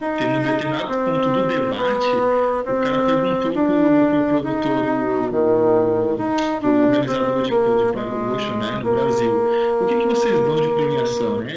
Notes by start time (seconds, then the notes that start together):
0.00 D#4
0.87 C4
1.76 B3
2.65 C4
3.53 D4
4.43 D#4
5.31 D#3
6.17 D#4
6.61 D4
7.06 C4
7.49 A#3
7.94 G#3
8.83 A#3